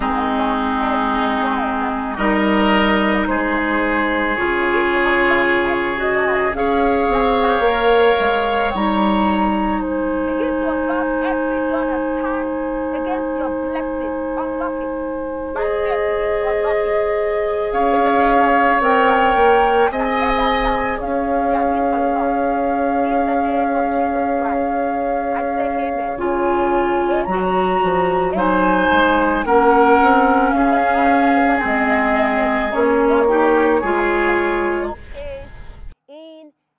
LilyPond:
<<
  \new Staff \with { instrumentName = "flute" } { \time 4/4 \tempo 4 = 55 gis'2 dis''4 c''4 | cis''4. dis''8 f''2 | ais''4 gis''2.~ | gis''2~ gis''16 dis''4.~ dis''16~ |
dis''16 f''4 g''4 gis''4 f''8.~ | f''1 | gis''4 ais''4 gis''4 fis''4 | f''4 dis''4 cis''2 | }
  \new Staff \with { instrumentName = "oboe" } { \time 4/4 dis'2 ais'4 gis'4~ | gis'2 cis''2~ | cis''4 c''2.~ | c''1~ |
c''16 cis''2 dis''4 cis''8.~ | cis''1~ | cis''2 c''4 ais'4 | gis'2~ gis'8 g'8 gis'4 | }
  \new Staff \with { instrumentName = "clarinet" } { \time 4/4 c'2 dis'2 | f'4. fis'8 gis'4 ais'4 | dis'1~ | dis'2~ dis'16 gis'4.~ gis'16~ |
gis'4~ gis'16 ais'4 gis'4.~ gis'16~ | gis'1 | f'4 fis'4 dis'4 cis'4~ | cis'4 c'4 cis'8 dis'8 f'4 | }
  \new Staff \with { instrumentName = "bassoon" } { \time 4/4 gis2 g4 gis4 | cis2 cis'8 c'8 ais8 gis8 | g4 gis2.~ | gis1~ |
gis16 cis'4 c'8 ais8 c'4 cis'8.~ | cis'1 | cis4 fis8 f8 fis8 gis8 ais8 c'8 | cis'4 gis4 ais4 gis4 | }
>>